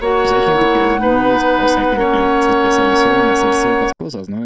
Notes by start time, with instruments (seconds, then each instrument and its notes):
0.00 bassoon A#3, clarinet F#4, oboe C#5, flute F#5
0.53 clarinet E4
0.98 bassoon B3, clarinet D#4, oboe B4
1.95 bassoon A#3, clarinet C#4, oboe C#5